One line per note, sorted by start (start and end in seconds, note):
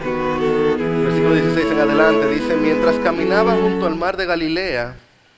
0.00 0.80 D#3
0.00 1.61 B3
0.00 0.78 F#4
0.00 0.39 B4
0.39 0.78 A4
0.78 1.59 E3
0.78 3.15 E4
0.78 1.57 G#4
1.58 2.35 A3
1.58 2.38 A3
1.58 2.36 C#5
2.35 3.14 G#3
2.35 3.14 B3
2.35 3.15 B4
3.14 3.99 F#3
3.14 3.93 C#4
3.14 3.95 F#4
3.14 3.97 A4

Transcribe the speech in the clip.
Versículo 16 en adelante dice, mientras caminaba junto al mar de Galilea,